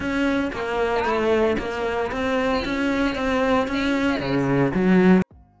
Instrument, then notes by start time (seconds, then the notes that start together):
cello
0.00 C#4
0.52 A#3
1.04 A3
1.58 A#3
2.11 C4
2.64 C#4
3.15 C4
3.67 C#4
4.20 C#3
4.74 F#3